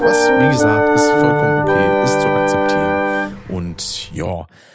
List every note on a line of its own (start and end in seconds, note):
0.00 0.27 A#3
0.00 3.33 D4
0.00 0.56 A#4
0.00 0.55 G5
0.27 0.55 C4
0.56 1.12 D4
0.56 1.65 A4
0.56 1.67 F#5
1.12 1.62 D3
1.62 3.27 G3
1.62 3.31 B4
1.62 3.32 G5